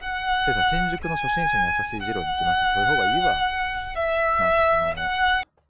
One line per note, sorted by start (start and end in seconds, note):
0.00 0.98 F#5
1.02 1.99 G#5
1.99 3.95 F#5
3.95 4.94 E5
4.96 5.43 F#5